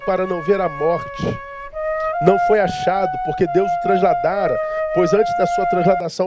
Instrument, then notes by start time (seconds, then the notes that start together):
flute
0.00 C#5
1.72 D#5
2.12 F5
2.56 F#5
3.44 F5
4.30 D#5
5.15 F5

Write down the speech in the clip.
para não ver a morte não foi achado, porque Deus o transladara, pois antes da sua transladação